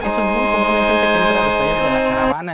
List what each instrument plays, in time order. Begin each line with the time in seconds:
0.00 cello G#3, trombone D#4, oboe C5 G#5
1.78 cello C4